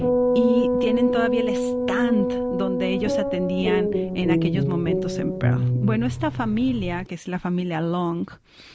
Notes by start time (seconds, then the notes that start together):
0.00 B3
3.04 C#4
3.63 G#3
3.91 F#3
4.24 E3
4.53 C#3
4.85 F#3
5.41 B2